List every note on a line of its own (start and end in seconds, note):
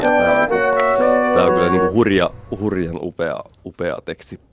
0.00 0.47 B3
0.00 0.24 D4
0.00 0.50 D5
0.00 0.50 G5
0.24 0.48 E4
0.47 0.95 A#3
0.47 1.93 F#4
0.47 1.22 C#5
0.47 0.75 F#5
0.75 0.99 E5
0.97 1.45 B3
0.97 1.46 D5
1.22 1.70 B4
1.46 1.94 F#3
1.46 1.94 C#5
1.71 1.95 A#4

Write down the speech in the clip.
Ja tämä on, niinku, tää on kyllä niinku hurja, hurjan upea, upea teksti.